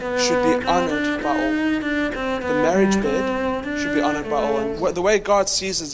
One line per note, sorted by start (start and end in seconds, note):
0.00 0.61 B3
0.63 0.90 C4
0.90 1.20 D4
1.21 1.81 D#4
1.81 2.12 D4
2.15 2.41 C4
2.41 2.71 B3
2.73 3.03 G3
3.03 3.63 C4
3.63 4.23 D4
4.23 4.83 A3